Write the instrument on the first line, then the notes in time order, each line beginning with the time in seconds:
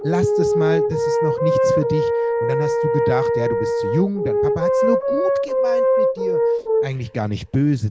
horn
0.00 G#4
0.91 A#4
1.36 C5
1.81 A#4
4.15 G#4
4.57 C5
5.01 C#5
5.47 C5
6.17 A#4
6.66 A4